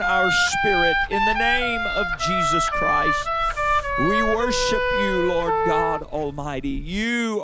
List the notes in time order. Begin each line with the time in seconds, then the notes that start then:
0.00 F5
0.51 G5
1.11 A5
1.35 G5
1.60 F5
2.19 E5
2.71 D5
3.25 E5
3.56 D5
3.82 C#5
4.38 B4
5.46 A4